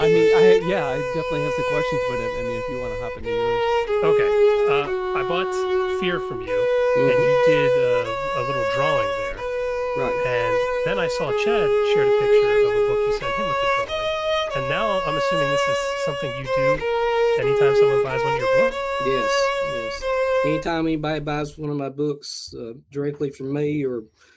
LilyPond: \new Staff \with { instrumentName = "violin" } { \time 4/4 \tempo 4 = 93 a'4 b'2.~ | b'4 ais'4 gis'4. fis'8~ | fis'2 b'2~ | b'8 cis''2 b'4.~ |
b'4. gis'2~ gis'8~ | gis'8 cis''4 dis''4 cis''4.~ | cis''4. c''8 ais'4 gis'4 | ais'8 c''8 cis''2 c''4 | }